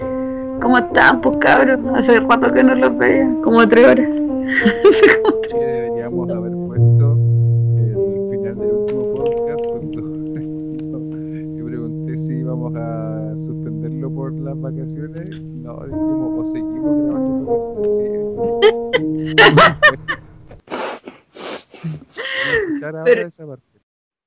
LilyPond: \new Staff \with { instrumentName = "tuba" } { \time 4/4 \tempo 4 = 98 c'4 f'8 e'8 d'4 c'4 | d'4 dis'4. d'8 c'8 ais8 | a4 ais4 f4 ais,4~ | ais,4 g4 gis4 ais4 |
dis1~ | dis1~ | dis2 dis'4. d'8 | c'8 ais8 gis4 ais4 dis4 | }